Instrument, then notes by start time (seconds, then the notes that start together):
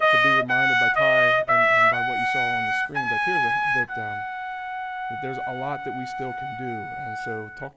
trumpet
0.00 D#5
0.48 F#5
0.95 D#5
1.47 E5
1.92 F#5
2.94 G#5
3.87 F#5